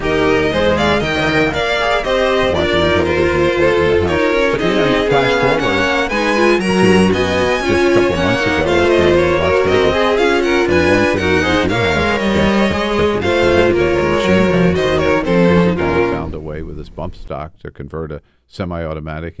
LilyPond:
<<
  \new Staff \with { instrumentName = "violin" } { \time 4/4 \tempo 4 = 118 dis''4. f''8 g''4 f''4 | dis''4 d''4 c''2 | cis''4 dis''4 f''4 fis''4 | gis''4 ais''4 gis''2 |
fis''4 f''8 dis''8 cis''4 dis''4 | f''8 fis''8 gis''4 fis''4 f''4 | dis''2 f''4 cis''4~ | cis''4 dis''8 cis''8 c''4 ais'4 | }
  \new Staff \with { instrumentName = "violin" } { \time 4/4 ais'4 c''8 d''8 dis''4 d''4 | c''4 ais'2 a'4 | ais'4 gis'2 cis''4 | b'4 ais'4 dis''4 cis''4~ |
cis''4 c''4. ais'4 gis'8~ | gis'8 ais'8 b'4 ais'8 c''8 cis''4~ | cis''2 c''4 ais'4~ | ais'4 c''8 ais'8 a'4 f'4 | }
  \new Staff \with { instrumentName = "viola" } { \time 4/4 g'4 gis'4 ais'4. gis'8 | g'4 f'2.~ | f'4 dis'4 cis'2 | dis'8 f'8 fis'2 f'4 |
cis'8 dis'8 f'4. fis'4 gis'8 | f'2 fis'8 gis'8 ais'4~ | ais'4 gis'4 f'2 | fis'2 c'8 cis'16 dis'16 cis'4 | }
  \new Staff \with { instrumentName = "cello" } { \time 4/4 dis'4 gis4 dis4 ais4 | c'4 d'8 dis'8 f'2 | dis'8 cis'8 c'4 b4 ais4 | gis4 fis4 b4 cis'4 |
ais4 a4 ais4 c'4 | cis'4 d'4 dis'4 ais8 gis8 | g4 gis4 a4 ais8 gis8 | fis8 f8 dis4 f4 ais,4 | }
>>